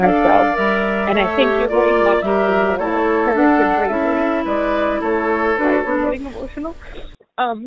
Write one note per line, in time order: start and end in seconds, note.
0.00 0.57 D4
0.00 0.53 A4
0.00 1.12 D5
0.00 0.55 F5
0.53 1.13 G3
0.53 1.08 A#4
0.53 1.67 E5
1.11 1.69 A3
1.11 1.38 A4
1.11 1.68 C#5
1.38 1.66 G4
1.67 2.22 A#3
1.67 2.23 F4
1.67 2.21 D5
1.67 2.24 D5
2.21 2.77 G3
2.21 2.79 G4
2.21 2.79 A#4
2.21 2.77 E5
2.78 3.34 A3
2.78 3.32 E4
2.78 4.44 A4
2.78 3.33 C#5
3.32 3.87 D4
3.32 3.89 D4
3.32 3.88 F#5
3.88 4.45 C#4
3.88 5.56 E4
3.88 4.43 E5
4.44 5.01 G#3
4.44 5.00 B4
4.44 5.02 D5
5.00 5.57 A3
5.00 6.11 A4
5.00 5.57 C#5
5.57 5.84 D4
5.57 5.85 F#4
5.57 5.82 B4
5.82 6.12 B3
5.82 6.13 D4
5.82 5.96 C#5
6.01 6.15 D5